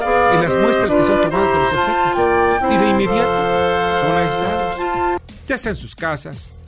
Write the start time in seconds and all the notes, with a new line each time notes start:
0.00 B3 G#4 D5 F5
0.45 C4 G4 C5 D#5
0.87 D4 F4 B4 D5
1.29 E4 G4 C5 A#5
1.72 F4 A5
2.13 A#3 D5 G5
2.60 C4 E4 C5
3.03 F3 A4 F5
4.77 F4 A5